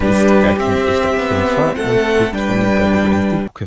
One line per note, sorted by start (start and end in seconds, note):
0.00 0.55 G3
0.00 0.58 D4
0.00 1.75 G4
0.00 0.58 B4
0.58 1.16 C4
0.58 2.32 C4
0.58 1.75 E5
1.17 1.75 B3
1.75 2.32 A3
1.75 2.34 A4
1.75 2.33 F#5
2.32 3.48 G3
2.32 3.48 D4
2.32 3.48 B4
2.32 3.48 G5